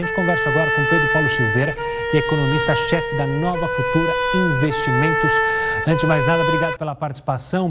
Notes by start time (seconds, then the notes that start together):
0.01 A4
1.76 A#4
3.53 B4
4.69 A4
5.89 B4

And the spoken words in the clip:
gente conversa agora com Pedro Paulo Silveira, que é economista-chefe da Nova Futura Investimentos. Antes de mais nada, obrigado pela participação.